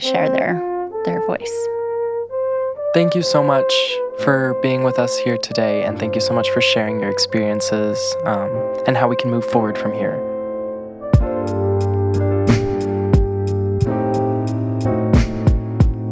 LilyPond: \new Staff \with { instrumentName = "horn" } { \time 4/4 \tempo 4 = 131 c'4 f'4 a'4 ais'4~ | ais'4 c''4 d''4 c''4~ | c''8 b'8 c''2. | d''4 c''2 b'4 |
c''1~ | c''1 | d''8 c''8 g'2.~ | g'1 | }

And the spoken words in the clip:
share their their voice Thank you so much for being with us here today, and thank you so much for sharing your experiences um, and how we can move forward from here.